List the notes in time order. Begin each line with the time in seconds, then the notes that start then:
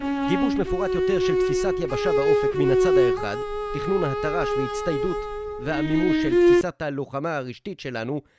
0.00 C#4
0.65 F#4
1.89 G#4
2.53 F#4
3.16 G#4
5.70 D#4
6.30 F4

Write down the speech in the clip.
גיבוש מפורט יותר של תפיסת יבשה באופק מן הצד האחד, תכנון התר"ש והצטיידות והמימוש של תפיסת הלוחמה הרשתית שלנו